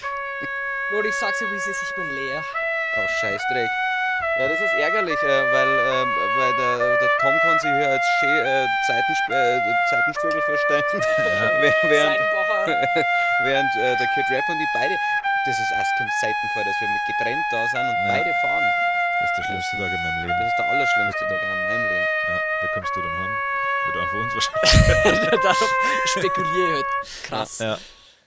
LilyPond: \new Staff \with { instrumentName = "trumpet" } { \time 4/4 \tempo 4 = 71 cis''2. e''4 | fis''4 e''4 d''4 cis''4 | d''8 e''8 f''4 g''4 f''4 | d''4 dis''2 f''4 |
g''4 gis''4 g''4 gis''4~ | gis''4 f''2 fis''4 | f''4 dis''2 cis''4~ | cis''4 dis''4 c''4 cis''4 | }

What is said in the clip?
Leute, ich sag's ja, wie es ist, ich bin leer. oh, Scheißdreck. Ja, das ist ärgerlich, äh, weil, äh, weil der, der Tom kann sich hier als schön, äh, Zeitensp äh, Zeitenspiegel verstehen. Wäh- während während äh, der Kid Rap und die beide, das ist erst kommt Zeiten vor, dass wir mit getrennt da sind und Ja. beide fahren. Das ist der schlimmste Tag in meinem Das Leben. ist der allerschlimmste Tag in meinem Leben. Ja, wie kommst du dann heim? Mit einem von uns wahrscheinlich. Darauf spekuliere ich halt krass. Ja,